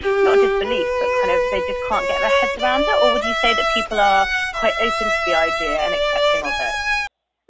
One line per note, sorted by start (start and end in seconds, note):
0.02 0.63 G4
0.63 1.91 B4
1.91 2.56 C#5
2.59 3.21 D5
3.21 3.86 E5
3.90 4.53 F#5
4.53 5.78 E5
5.78 6.42 D5
6.43 7.07 G#5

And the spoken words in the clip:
not disbelief, but kind of they just can't get their heads around it? Or would you say that people are quite open to the idea and accepting of it?